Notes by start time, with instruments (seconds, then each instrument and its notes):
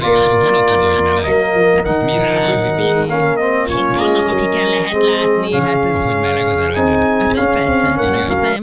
0.00 tuba A#3, trombone F4, horn A#4, trumpet D5
1.23 tuba F#3, trombone A#3, trumpet D#5
1.55 tuba F3
1.85 tuba D#3, trombone D#4, trumpet F#5
2.14 tuba F3
2.46 tuba F#3
2.76 tuba G#3
3.06 tuba A#3, trombone C#4, trumpet F5
3.36 trombone C4, trumpet D#5
3.65 trombone C#4, horn F4, trumpet C#5
3.98 tuba G#3, trumpet D#5
4.28 tuba F#3, horn A#4
4.90 tuba G#3, trombone C4, horn G#4
5.50 tuba C#3, trombone C#4, trumpet F5
6.74 tuba C4, trombone D#4, trumpet G#5
7.36 trombone C#4, tuba C#4, trumpet F5
7.66 tuba C4
7.94 tuba A#3, horn C#5, trumpet F#5
8.27 tuba F#3, horn A#4, trumpet F5